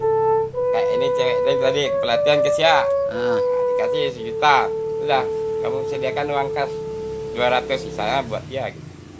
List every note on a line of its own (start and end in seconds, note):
0.00 0.51 A4
0.53 1.83 B4
1.83 2.09 C#5
2.09 2.61 D5
2.62 3.12 C#5
3.12 4.16 B4
4.16 8.33 A4